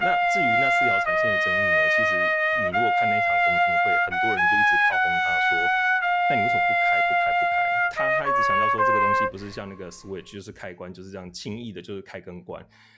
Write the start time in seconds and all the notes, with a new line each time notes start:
0.00 F5
1.05 D#5
2.73 F5
4.11 F#5
4.36 G#5
4.91 F#5
6.01 F5
7.96 D#5
8.24 C#5
8.78 C5